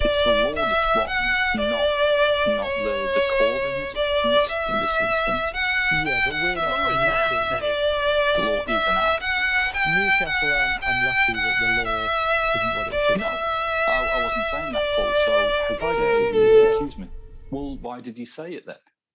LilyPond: \new Staff \with { instrumentName = "violin" } { \time 4/4 \tempo 4 = 114 d''4 e''4 fis''4 d''4~ | d''4 cis''2~ cis''8 d''8~ | d''8 e''2 fis''4 g''8 | fis''8 e''2 d''4.~ |
d''8 e''4 fis''4 g''4 fis''8~ | fis''8 g''4 fis''4 e''4.~ | e''8 d''8 e''2. | d''2 ais'4 a'4 | }